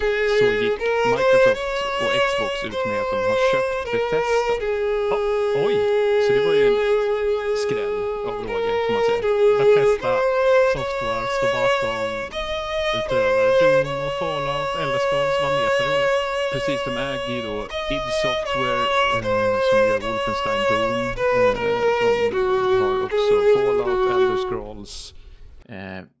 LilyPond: \new Staff \with { instrumentName = "violin" } { \time 4/4 \tempo 4 = 78 gis'4 ais'8 c''8 cis''4. c''8~ | c''4 ais'4 gis'2~ | gis'2. ais'4 | gis'4 c''4 cis''2 |
dis''4 c''4 cis''2~ | cis''2. dis''4 | cis''4 c''4 cis''4. b'8 | ais'4 fis'4 gis'4 fis'4 | }